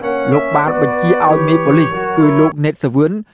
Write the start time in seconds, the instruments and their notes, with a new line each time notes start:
0.00 tuba A#3, trombone C#4, horn C#5, trumpet F#5
0.32 trumpet E5
0.64 tuba B3, trombone F#4, horn B4, trumpet D5
1.26 tuba E3, trombone G4, trumpet C#5
1.90 tuba F#3, trombone F#4, horn A#4
2.20 trombone E4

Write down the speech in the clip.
លោកបានបញ្ជាឲ្យមេប៉ូលីសគឺលោកណេតសាវឿន